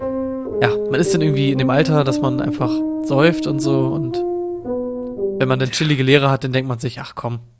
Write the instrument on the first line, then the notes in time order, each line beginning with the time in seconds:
tuba
0.00 C4
0.50 G#3
1.03 G3
1.54 C4
2.05 D4
2.60 D#4
3.62 E4
4.11 F4
4.65 B3
5.16 G3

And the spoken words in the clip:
ja, man ist dann irgendwie in dem Alter, dass man einfach säuft und so und wenn man dann chillige Lehrer hat, dann denkt man sich, ach komm,